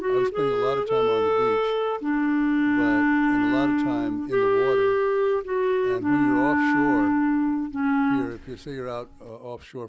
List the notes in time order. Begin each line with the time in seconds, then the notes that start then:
0.00 F#4
0.31 G#4
0.86 A4
2.01 D4
4.29 G4
5.44 F#4
5.99 D4
7.70 C#4